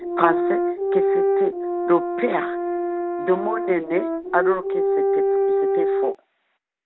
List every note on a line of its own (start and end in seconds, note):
0.00 0.76 F4
0.76 1.51 G4
1.51 3.82 F4
3.84 4.22 E4
4.24 4.62 F#4
4.62 6.15 G4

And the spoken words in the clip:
pensait que c'était le père de mon aîné, alors que c'était faux